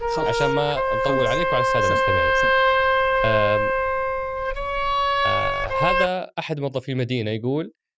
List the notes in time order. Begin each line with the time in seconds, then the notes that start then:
0.00 A#4
0.75 C5
4.54 C#5
5.69 C5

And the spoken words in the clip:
خلص. عشان ما نطول خلص. عليك وعلى السادة المستمعين. آه هذا أحد موظفي المدينة يقول